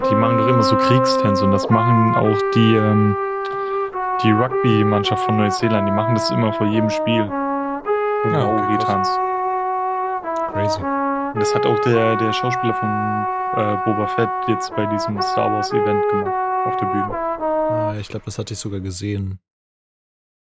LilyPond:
\new Staff \with { instrumentName = "trombone" } { \time 4/4 \tempo 4 = 107 c'2. f'4 | g'2. fis'4 | g'4 fis'4 e'2 | dis'4 cis'4 gis'4 fis'4~ |
fis'2~ fis'16 e'8 dis'8 cis'8.~ | cis'16 gis'4 fis'2~ fis'8.~ | fis'2~ fis'16 e'8. fis'4 | gis'4 fis'4. e'8 dis'4 | }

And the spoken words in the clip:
Die machen doch immer so Kriegstänze und das machen auch die, ähm, die Rugby-Mannschaft von Neuseeland, die machen das immer vor jedem Spiel. So ein Ja, okay, Maori-Tanz. Crazy. Und das hat auch der, der Schauspieler von äh, Boba Fett jetzt bei diesem Star Wars Event gemacht auf der Bühne. Ah, ja, ich glaube, das hatte ich sogar gesehen.